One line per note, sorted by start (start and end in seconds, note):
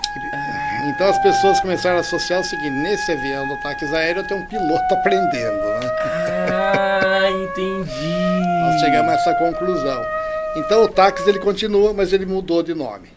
0.00 1.08 G#5
1.08 1.64 G5
1.68 4.49 G#5
4.50 5.04 F#5
5.04 5.32 F5
5.32 6.72 D#5
6.72 7.84 C#5
7.87 8.39 D#5
8.39 9.50 F5
9.50 10.91 D#5
10.93 11.49 C#5